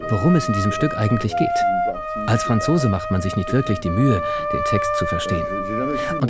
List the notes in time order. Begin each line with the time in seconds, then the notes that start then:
0.00 D#5
1.29 F5
1.93 D#5
3.83 D5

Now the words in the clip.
worum es in diesem Stück eigentlich geht. Als Franzose macht man sich nicht wirklich die Mühe, den Text zu verstehen. Und